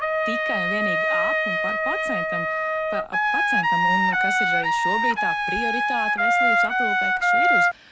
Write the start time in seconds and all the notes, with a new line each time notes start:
0.00 D#5
3.11 G#5
3.63 A#5
4.12 F#5
4.63 A#5
5.16 G#5
6.17 F5
6.69 F#5
7.20 F5